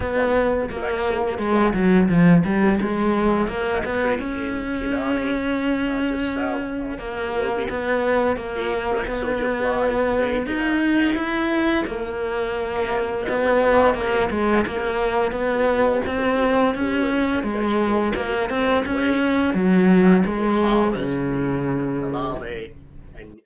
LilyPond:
\new Staff \with { instrumentName = "cello" } { \time 4/4 \tempo 4 = 86 b4 ais4 gis8 fis8 f8 g8 | gis4 ais8 b8 cis'2~ | cis'2 ais4 b4 | ais4 b2 dis'4 |
e'4 ais2 b4 | ais8 gis8 ais4 b4 c'4 | cis'4 gis4 ais8 c'8 cis'4 | fis4 gis4 cis2 | }